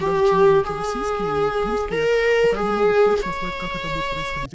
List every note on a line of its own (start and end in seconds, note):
0.00 0.64 G4
0.64 1.91 G#4
1.91 2.55 A#4
2.55 3.19 G#4
3.22 4.46 C#5